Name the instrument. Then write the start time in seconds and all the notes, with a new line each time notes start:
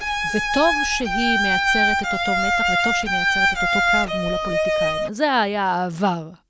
violin
0.00 G#5
1.04 G5
2.03 F5
3.06 G5
3.55 F5
4.07 D#5